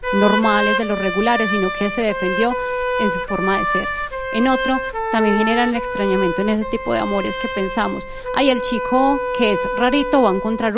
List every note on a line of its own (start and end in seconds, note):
0.03 0.41 B4
0.41 0.81 C5
0.81 2.04 D5
2.07 2.48 C5
2.49 3.27 B4
3.27 4.09 D5
4.11 4.93 C5
4.93 5.73 A4
5.73 6.55 B4
6.61 8.24 C5
8.24 10.70 B4